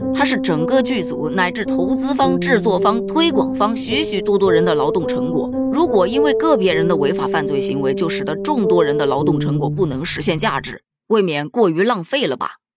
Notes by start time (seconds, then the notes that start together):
0.00 C4
0.55 B3
1.65 C4
2.22 F3
2.76 G3
3.30 C4
3.89 G#3
4.45 A3
5.01 B3
5.52 C4
5.86 B3
6.11 A3
6.70 G3
8.61 A3
9.18 D3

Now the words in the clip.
它是整个剧组乃至投资方、制作方、推广方许许多多人的劳动成果。如果因为个别人的违法犯罪行为，就使得众多人的劳动成果不能实现价值，未免过于浪费了吧？